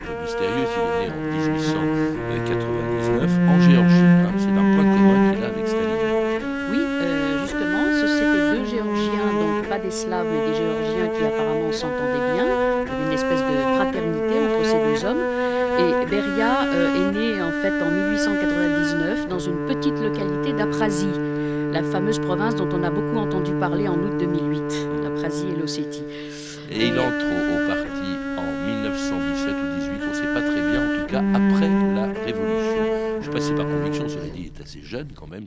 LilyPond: \new Staff \with { instrumentName = "cello" } { \time 4/4 \tempo 4 = 56 ais4 dis4 ais,4 f4 | g4 a4 cis'4 d'4 | gis4 a2 b4 | c'4 a4 b4 cis'4 |
d'2 d2~ | d1~ | d4 d'4 cis'2 | d'4 g4 a4 d4 | }